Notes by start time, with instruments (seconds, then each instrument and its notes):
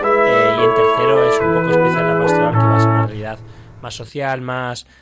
0.00 tuba G#3, trombone E4, horn B4, trumpet E5
0.57 tuba A3, horn A4, trumpet C#5
1.15 trumpet D5
1.40 tuba E3, trumpet B4
1.66 trombone B3, horn G#4
1.82 horn F#4
1.93 trombone E4, horn G#4
2.26 trombone D4
2.51 tuba A2, trombone C#4, horn E4, trumpet A4